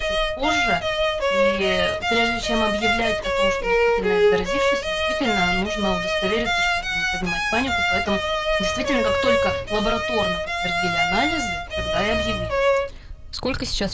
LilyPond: \new Staff \with { instrumentName = "violin" } { \time 4/4 \tempo 4 = 149 dis''4 f''4 dis''4 cis''4 | dis''4 f''4 dis''4 f''8 dis''8 | cis''4 ais'4 gis'4 cis''4 | dis''4 f''4 dis''2 |
f''4 fis''4 gis''4 f''4 | dis''2 cis''2 | dis''2 f''2~ | f''4 dis''2 cis''4 | }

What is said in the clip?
чуть позже. И прежде чем объявлять о том, что действительно есть заразившийся, действительно нужно удостовериться, чтобы не поднимать панику. Поэтому действительно, как только лабораторно подтвердили анализы, тогда и объявили. Сколько сейчас